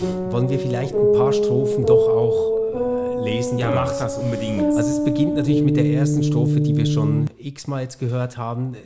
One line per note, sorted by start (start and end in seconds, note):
0.00 0.89 F#3
0.91 1.82 G#3
1.83 2.73 A3
2.73 3.64 B3
3.65 4.56 C#4
4.57 5.45 D4
5.45 7.27 D3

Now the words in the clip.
Wollen wir vielleicht ein paar Strophen doch auch äh, lesen? Ja, daraus? mach das unbedingt. Also es beginnt natürlich mit der ersten Strophe, die wir schon x-mal jetzt gehört haben,